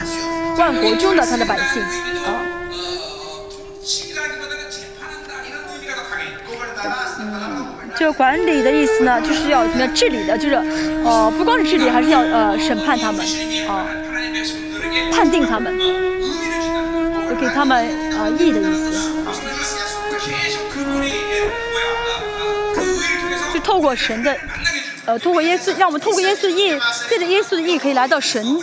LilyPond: \new Staff \with { instrumentName = "cello" } { \time 4/4 \tempo 4 = 81 e'2 f'2 | g'1~ | g'2.~ g'16 a'8.~ | a'16 dis'8 e'8 dis'2~ dis'8.~ |
dis'1 | e'4 fis'4 e'2 | dis'2 gis'2 | cis'8 gis'8 ais'4 gis'8. fis'16 f'4 | }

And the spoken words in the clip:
万国中的他的百姓啊。嗯就管理的意思呢就是要怎么治理的就是哦不光是治理还是要呃审判他们啊判定他们就给他们呃意的意思啊就透过神的呃透过耶稣让我们透过耶稣的意借着耶稣的意可以来到神